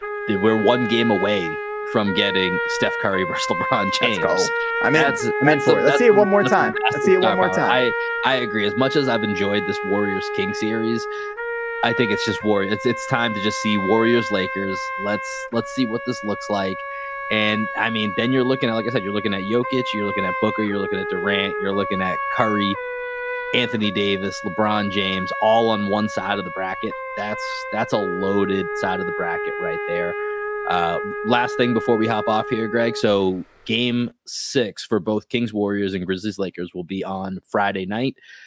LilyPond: \new Staff \with { instrumentName = "trumpet" } { \time 4/4 \tempo 4 = 58 gis'2 ais'4 c''4 | ais'4 gis'4 fis'8 gis'8 ais'4 | gis'2. ais'4 | c''2. cis''4~ |
cis''2. c''4 | gis'4 cis''4 b'4 cis''4~ | cis''2 c''4 gis'4~ | gis'1 | }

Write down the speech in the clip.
we're one game away from getting Steph Curry versus LeBron James. Let's go. I'm in. That's, I'm in for it. Let's see it one more time. Let's see it one more time. I, I agree. As much as I've enjoyed this Warriors King series, I think it's just Warriors. It's it's time to just see Warriors Lakers. Let's let's see what this looks like. And I mean, then you're looking at, like I said, you're looking at Jokic, you're looking at Booker, you're looking at Durant, you're looking at Curry, Anthony Davis, LeBron James, all on one side of the bracket. That's that's a loaded side of the bracket right there. Uh, last thing before we hop off here, Greg. So game six for both Kings Warriors and Grizzlies Lakers will be on Friday night.